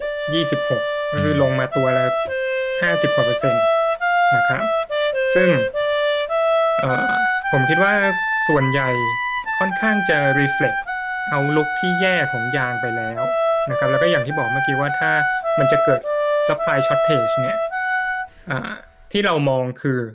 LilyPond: \new Staff \with { instrumentName = "clarinet" } { \time 4/4 \tempo 4 = 105 d''2. e''4 | c''4 d''4 e''4 f''4 | e''8 d''8 c''4 d''4 e''4 | fis''4 g''4 a''4 b''4~ |
b''8 a''8 g''2 fis''4~ | fis''2. e''4 | d''4 g''4 fis''4 e''4 | d''4 e''2 fis''4 | }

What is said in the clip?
ยี่สิบหกก็คือลงมาตัวละห้าสิบกว่าเปอร์เซ็นต์นะครับซึ่งเอ่อผมคิดว่าส่วนใหญ่ ค่อนข้างจะ reflect เอาลุกที่แย่ของยางไปแล้วนะครับ แล้วก็อย่างที่บอกเมื่อกี้ว่าถ้ามันจะเกิด supply shortage เนี่ย ที่เรามองคือ